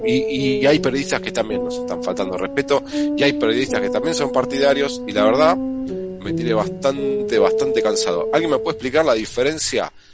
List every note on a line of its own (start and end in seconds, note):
0.00 0.37 A3
0.37 0.73 G#3
0.75 1.48 F#3
1.49 2.23 B3
2.23 2.91 C#4
2.91 3.64 D4
3.68 5.14 B3
5.15 5.87 C4
5.87 6.24 F#3
6.25 6.60 E3
6.60 6.95 F#3
6.95 7.32 G#3
7.32 8.79 A3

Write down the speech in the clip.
Y, y hay periodistas que también nos están faltando respeto, y hay periodistas que también son partidarios, y la verdad, me tiene bastante, bastante cansado. ¿Alguien me puede explicar la diferencia